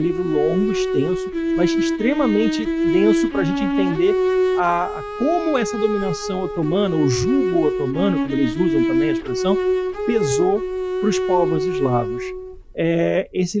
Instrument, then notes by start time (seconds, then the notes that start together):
viola
0.00 F#4
1.32 E4
1.98 D#4
2.64 E4
3.31 C#4
3.94 F#4
4.64 G#4
6.62 F#4
7.94 C#4
8.29 D#4
8.55 E4
9.27 F#4
9.94 G#4
10.55 F#4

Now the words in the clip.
livro longo, extenso, mas extremamente denso para a gente entender a, a, como essa dominação otomana, o jugo otomano, como eles usam também a expressão, pesou para os povos eslavos. É, esse